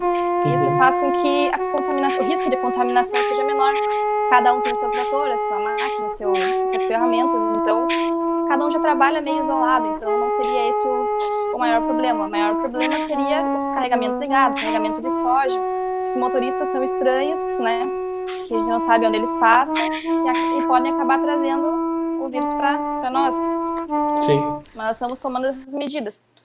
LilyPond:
\new Staff \with { instrumentName = "saxophone" } { \time 4/4 \tempo 4 = 78 f'2 fis'2 | gis'1 | fis'4 e'2. | dis'4 gis'2 dis'4 |
e'8 dis'8 cis'4 b8 cis'8 dis'8 e'8 | fis'1 | e'4. dis'8 e'2~ | e'4 d'4 e'4 d'4 | }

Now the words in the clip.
Isso uhum. faz com que a contaminação, o risco de contaminação seja menor. Cada um tem o seu trator, a sua máquina, o seu, suas ferramentas, então cada um já trabalha meio isolado, então não seria esse o, o maior problema. O maior problema seria os carregamentos de gado, carregamento de soja. Os motoristas são estranhos, né? Que a gente não sabe onde eles passam e, e podem acabar trazendo o vírus para nós. Sim. Mas nós estamos tomando essas medidas.